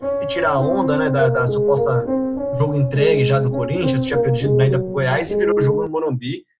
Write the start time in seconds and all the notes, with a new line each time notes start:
0.01 C#4
0.60 C4
1.17 A#3
1.47 G#3
1.76 A#3
2.06 C4
2.36 C#4
2.94 G#3
3.52 C#4
3.82 C4
4.12 A#3
4.43 G#3
4.67 F#3
5.29 G#3